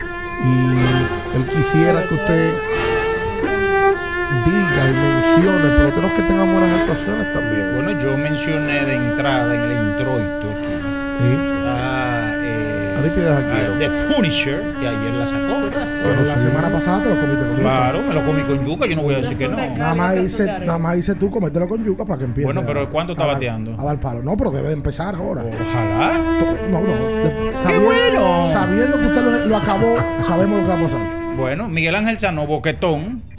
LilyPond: \new Staff \with { instrumentName = "cello" } { \time 4/4 \tempo 4 = 61 f'4. g'8 a'4. g'8 | f'4 e'8 d'8 e'4 d'4~ | d'2. cis'4 | d'2. cis'4 |
d'2 cis'4 d'4~ | d'1~ | d'2 e'4 a4 | c'4 d'4 e'2 | }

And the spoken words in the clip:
Y él quisiera que usted diga y mencione peloteros que tengan buenas actuaciones también. Bueno, yo mencioné de entrada en el introito aquí ¿Sí? a eh, a ¿no? The Punisher, que ayer la sacó, ¿verdad? La semana pasada te lo comiste con Claro, me lo comí con yuca, yo no voy a decir que no. Nada más, dice, nada más tú comételo con yuca para que empiece. Bueno, pero a- ¿cuánto está a dar- bateando? A dar palo. No, pero debe de empezar ahora. Ojalá. No, no. de- sabiendo, bueno! Sabiendo que usted lo, lo acabó, sabemos lo que va a pasar. Bueno, Miguel Ángel Sano, boquetón,